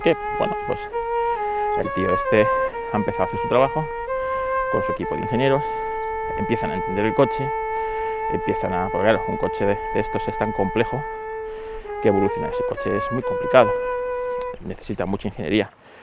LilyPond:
\new Staff \with { instrumentName = "flute" } { \time 4/4 \tempo 4 = 132 gis'2 ais'4 gis'4 | cis''4 c''4 ais'2~ | ais'4 c''2 a'4~ | a'1~ |
a'1~ | a'1~ | a'2 gis'4 ais'8 b'8 | cis''4 b'2. | }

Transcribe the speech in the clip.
qué? Bueno, pues el tío este ha empezado a hacer su trabajo con su equipo de ingenieros, empiezan a entender el coche, empiezan a, porque claro, un coche de, estos es tan complejo que evolucionar ese coche es muy complicado, necesita mucha ingeniería,